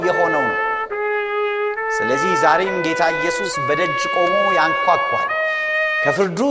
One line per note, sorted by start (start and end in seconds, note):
0.01 0.89 A4
0.90 1.76 G#4
1.76 2.64 A4
2.65 3.53 B4
3.53 5.28 C#5
5.28 6.16 D#5